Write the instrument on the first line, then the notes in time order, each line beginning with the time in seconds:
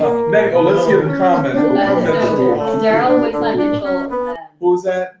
bassoon
0.00 A#3
0.52 B3
1.04 C#4
1.53 D4
2.06 B3
2.59 A3
3.05 D4
3.31 D3
3.56 D4
3.83 C#4
4.09 B3